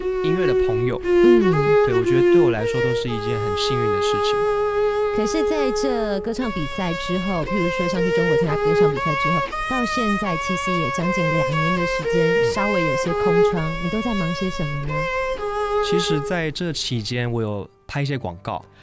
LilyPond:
\new Staff \with { instrumentName = "viola" } { \time 4/4 \tempo 4 = 117 fis'2 f'8. fis'16 gis'8. fis'16 | f'4 ais'4 gis'2~ | gis'1~ | gis'8 cis''2 c''4 ais'8~ |
ais'8 gis'4 cis''4 dis''4. | cis''4. c''4 cis''8 c''8 ais'8~ | ais'8 c''4 gis'4 cis''4.~ | cis''4 c''4 gis'2 | }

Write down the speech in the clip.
音乐的朋友，嗯，对我觉得对我来说都是一件很幸运的事情。可是在这歌唱比赛之后，譬如说像去中国参加歌唱比赛之后，到现在其实也将近两年的时间，嗯。稍微有些空窗，你都在忙些什么呢？其实在这期间，我有拍一些广告，